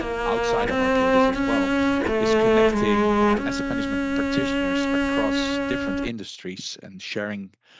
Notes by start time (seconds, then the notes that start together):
0.00 A#3
0.69 C4
1.34 C#4
2.07 A3
2.72 G#3
3.37 C#4